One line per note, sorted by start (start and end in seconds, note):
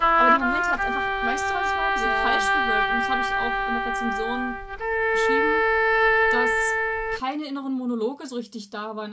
0.00 0.38 E4
0.40 0.77 F4
0.77 4.77 G4
4.79 7.19 A4